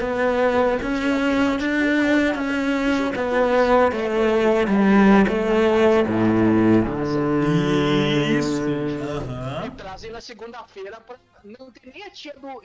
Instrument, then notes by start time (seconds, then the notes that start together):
cello
0.00 B3
0.82 C#4
1.59 D4
2.34 C#4
3.15 B3
3.91 A3
4.67 G3
5.27 A3
6.06 A2
6.85 D3